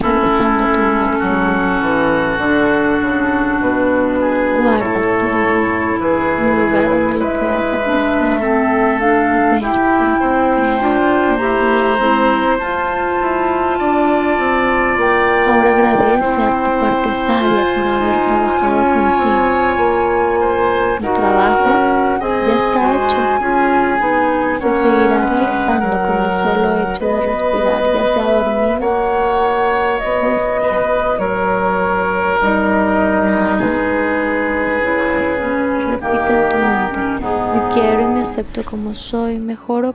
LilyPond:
<<
  \new Staff \with { instrumentName = "flute" } { \time 4/4 \tempo 4 = 50 a'2. b'4 | cis''4 b'4 e''4. f''8 | g''4. ais''4 a''4.~ | a''8 g''2 gis''4.~ |
gis''4. fis''4 gis''4.~ | gis''8 fis''2 dis''4 e''8 | fis''4 dis''4 cis''4 dis''4 | b'2 ais'4 gis'4 | }
  \new Staff \with { instrumentName = "oboe" } { \time 4/4 e'4 fis'2~ fis'8 gis'8 | a'4 gis'4 b'4 a'4 | g'8 c''2. d''8~ | d''4. c''2 cis''8~ |
cis''4 c''8 ais'4 dis''8 c''8 gis'8~ | gis'8 cis''8 b'8 ais'4 b'4. | cis''4. b'8 ais'2 | gis'2 g'4 dis'4 | }
  \new Staff \with { instrumentName = "clarinet" } { \time 4/4 cis'2 d'2 | e'2~ e'8 d'8 c'8 d'8 | e'4 f'8 g'8 e'8 f'4.~ | f'4. e'4 f'4.~ |
f'4. fis'4 gis'8 fis'8 f'8 | dis'8 cis'4 fis'2~ fis'8~ | fis'2. dis'4~ | dis'4 e'8 cis'8 ais8 b16 cis'16 b4 | }
  \new Staff \with { instrumentName = "bassoon" } { \time 4/4 a4 fis8 e8 d8 cis8 b,4 | a,4 e4 gis4 a4 | e'8 c'8 d'8 e'8 c'8 f'8 e'8 d'8 | c'8 ais4 c'4 f'8 dis'8 cis'8 |
c'8 ais4 dis'8 cis'8 c'8 gis8 cis'8 | b8 ais8 gis8 fis4 b4. | ais4 b4 fis4 g4 | gis4 cis4 dis4 gis,4 | }
>>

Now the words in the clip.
regresando a tu lugar seguro. Guarda tu dibujo en un lugar donde lo puedas apreciar y ver para crear cada día algo nuevo. Ahora agradece a tu parte sabia por haber trabajado contigo. El trabajo ya está hecho y se seguirá realizando con el solo hecho de respirar, ya sea dormido o despierto. Inhala despacio y repite en tu mente, me quiero y me acepto como soy, mejoro